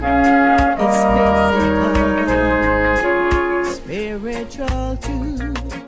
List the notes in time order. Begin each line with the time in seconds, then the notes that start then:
0.00 C#4 G#4 F5
0.75 G3 A#3 A#4 D#5
1.53 D#4 C#5
2.26 G#3 G#4 C5
2.99 C#3 F4 C#5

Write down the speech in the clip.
It's physical, spiritual too.